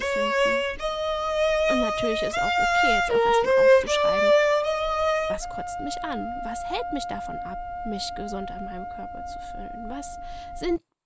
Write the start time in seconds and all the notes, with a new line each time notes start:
0.00 C#5
0.79 D#5
2.33 F5
3.09 A#4
3.44 C5
3.86 D5
4.63 D#5
5.40 F5